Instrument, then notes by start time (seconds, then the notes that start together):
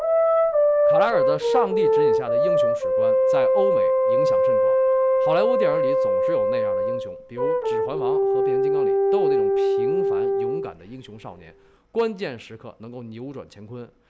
horn
0.00 E5
0.53 D5
1.10 C5
1.40 A#4
1.68 A4
2.25 D5
2.80 C5
7.36 B4
7.62 A4
7.91 G4